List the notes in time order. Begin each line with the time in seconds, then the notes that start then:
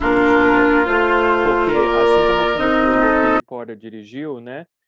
0.00 A#3 D4 F4 A#4
0.85 A3 F4 C5
1.67 A#4
1.73 A#3 D5
2.57 C4 D#4 D#5
3.01 A4